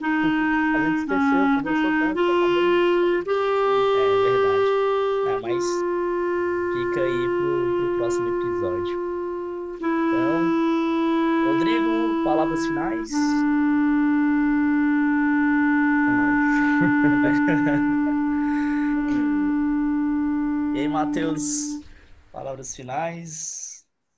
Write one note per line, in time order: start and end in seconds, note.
0.00 1.07 D#4
1.07 1.61 C#4
1.63 2.14 D#4
2.14 3.23 F4
3.25 5.42 G4
5.42 9.79 F4
9.80 13.07 E4
13.09 21.81 D4